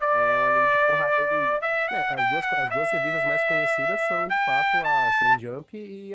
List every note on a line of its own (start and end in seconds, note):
0.00 1.61 D5
1.61 1.88 E5
1.88 2.15 F#5
2.17 2.42 G5
2.42 2.69 F#5
2.70 4.29 E5
4.29 4.83 G5
4.84 5.38 A5